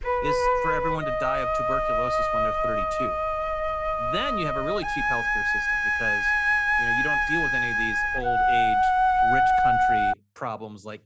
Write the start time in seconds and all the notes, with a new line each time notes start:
0.03 B4
0.98 D#5
4.82 G#5
8.22 F#5